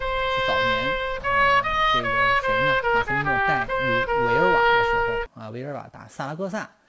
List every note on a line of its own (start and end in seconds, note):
0.00 1.19 C5
1.23 1.63 C#5
1.63 2.03 D#5
2.03 2.42 C#5
2.42 2.82 C5
2.82 3.03 A#4
3.07 3.24 G#4
3.24 3.64 G4
3.68 4.07 C5
4.07 5.26 A#4